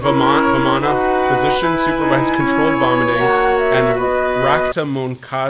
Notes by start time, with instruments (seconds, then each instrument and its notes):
0.00 bassoon C#4, clarinet E4, oboe A#4, flute C#5
0.78 bassoon D#4, clarinet F#4, oboe B4, flute F#5
1.61 bassoon E4, clarinet E4, flute G#5
1.98 bassoon D#4
2.38 bassoon C#4, oboe C#5
2.77 bassoon B3
3.16 bassoon A#3, clarinet F#4, flute F#5
3.58 flute E5
3.95 bassoon B3, oboe B4, flute D#5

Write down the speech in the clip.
Vama, Vamana, physician supervised controlled vomiting. Yeah. And Rakta